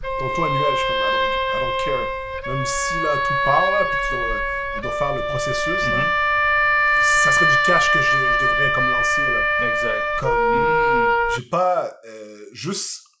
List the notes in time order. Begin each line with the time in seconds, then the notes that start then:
0.03 C5
2.42 C#5
4.82 D5
10.23 A#4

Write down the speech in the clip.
ton taux annuel. Je suis comme, I don't, I don't care. Même si, là, tout part, là, puis on doit faire le processus, là. Mhm. Ça serait du cash que je, je devrais, comme, lancer, là. Exact. Comme, Hmm. j'ai pas euh, juste